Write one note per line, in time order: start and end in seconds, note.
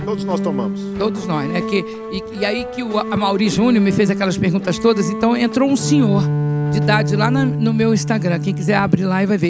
0.00 1.15 G3
1.21 2.34 A3
2.34 2.87 B3
2.87 3.45 A3
3.48 4.64 G3
4.65 5.78 A3
5.78 9.25 D3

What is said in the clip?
Todos nós tomamos. Todos nós, né? Que, e, e aí que o a Mauri Júnior me fez aquelas perguntas todas, então entrou um senhor de idade lá na- no meu Instagram. Quem quiser abre lá e vai ver.